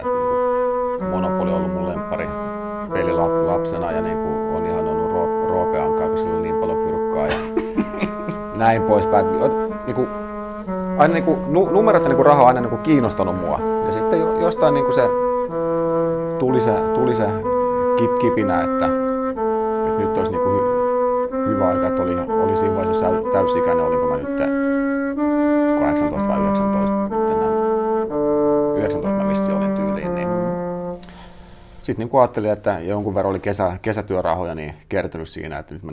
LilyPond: \new Staff \with { instrumentName = "bassoon" } { \time 4/4 \tempo 4 = 62 b4 fis4 gis4 e4 | a1 | gis4 a4 gis4 fis4 | e4 gis4 a4 b4 |
e4 a4 b4 c'4 | a4 b4 c'4 a4 | b4 cis'4 d'4 g4 | a4 d4 g4 f4 | }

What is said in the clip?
Että niinku Monopoli on ollut mun lempari peli lapsena ja niinku on ihan on roopeankaa, koska sillä on niin paljon fyrkkaa ja näin poispäin. Niinku, aina niinku, numerot ja niinku raha on aina niinku kiinnostanut mua. Ja sitten jostain niinku se tuli se, tuli se kip, kipinä, että, että nyt olisi niin kuin hy, hyvä aika, että oli, oli siinä vaiheessa täysikäinen, olinko mä nyt 18 vai 19, nyt enää 19 mä vissi olin tyyliin, niin mm. sitten niin ajattelin, että jonkun verran oli kesä, kesätyörahoja niin kertynyt siinä, että nyt mä